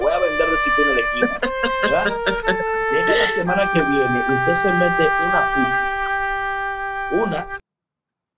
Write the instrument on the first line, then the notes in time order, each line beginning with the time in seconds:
oboe
0.00 D5
1.41 C5
2.08 A#4
2.42 A4
3.45 G4